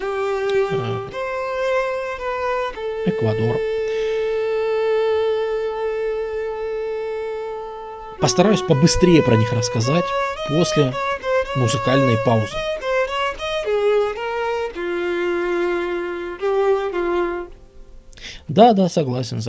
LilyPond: \new Staff \with { instrumentName = "violin" } { \time 4/4 \tempo 4 = 110 g'2 c''2 | b'4 a'2.~ | a'1~ | a'2. fis'4 |
b'2 cis''4 dis''4 | cis''8 c''8 cis''2 dis''8 c''8 | cis''8 dis''8 gis'4 ais'4 f'4~ | f'2 g'4 f'4 | }